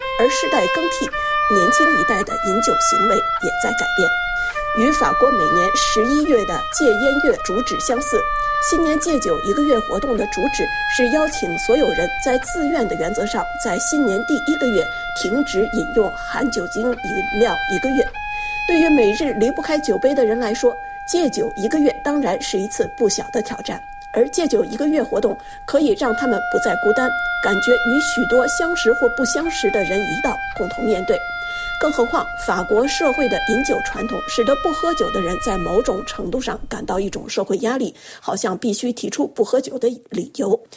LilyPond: \new Staff \with { instrumentName = "oboe" } { \time 4/4 \tempo 4 = 53 c''4 d''4 e''4 f''4 | d''4. dis''8 f''8 dis''8 d''4 | dis''4 gis''4 g''4 f''4~ | f''2. g''4 |
gis''4 g''2.~ | g''2. f''4~ | f''2 g''4 f''4~ | f''4 g''4 dis''2 | }